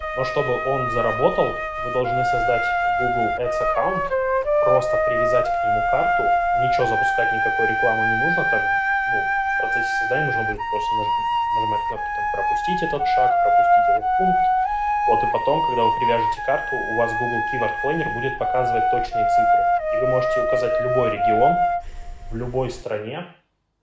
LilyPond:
\new Staff \with { instrumentName = "flute" } { \time 4/4 \tempo 4 = 88 dis''2. f''4~ | f''4 dis''8 cis''8 c''8 d''8 dis''4 | f''2 g''2~ | g''2.~ g''8 ais''8~ |
ais''4. gis''4. fis''8 f''8~ | f''8 fis''4 gis''4 ais''4. | gis''2. fis''4 | f''4 dis''2 f''4 | }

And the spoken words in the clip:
Но чтобы он заработал, вы должны создать Google Ads аккаунт, просто привязать к нему карту, ничего запускать, никакой рекламы не нужно, там, ну, в процессе создания нужно будет просто наж- нажимать кнопки, там, пропустить этот шаг, пропустить этот пункт, вот, и потом, когда вы привяжете карту, у вас Google Keyword Planner будет показывать точные цифры. И вы можете указать любой регион в любой стране